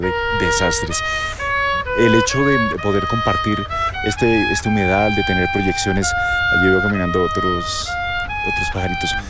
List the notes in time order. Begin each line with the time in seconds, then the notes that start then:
0.01 A#4
0.89 D#5
1.38 C#5
1.85 B4
2.28 C#5
2.77 D#5
3.69 E5
3.93 F#5
4.16 G#5
4.63 G5
6.01 F5
6.93 D#5
7.85 F5
8.28 G#5
8.77 G5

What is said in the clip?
de desastres. El hecho de poder compartir este, este humedal, de tener proyecciones, allí veo caminando otros otros pajaritos.